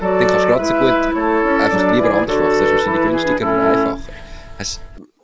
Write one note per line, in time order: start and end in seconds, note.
0.00 0.56 F#3
0.00 0.58 F#4
0.00 0.57 A4
0.00 0.54 D5
0.54 1.13 G#3
0.54 1.71 E4
0.54 1.14 B4
0.54 1.10 E5
1.13 1.43 A3
1.13 2.01 A4
1.13 1.68 C#5
1.43 1.71 C#4
1.68 1.96 F#3
1.68 1.99 D4
1.68 2.25 D5
1.96 2.24 E3
1.96 2.26 E4
1.96 2.27 G#4
2.26 2.83 D3
2.26 2.82 F#4
2.26 3.11 A4
2.26 2.55 C#5
2.56 3.41 B4
2.82 3.38 E3
2.82 3.23 E4
3.12 3.40 G#4
3.23 3.38 D4
3.38 3.94 A2
3.38 3.98 C#4
3.38 3.97 E4
3.38 3.98 A4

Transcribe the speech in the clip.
dann kannst du gerade so gut einfach lieber anders wachsen. Das ist wahrscheinlich günstiger und einfacher. Hast,